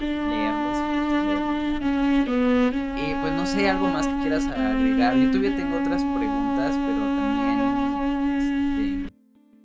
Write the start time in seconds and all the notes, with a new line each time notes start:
0.00 D4
1.81 C#4
2.26 B3
2.71 C#4
4.53 C4
5.44 C#4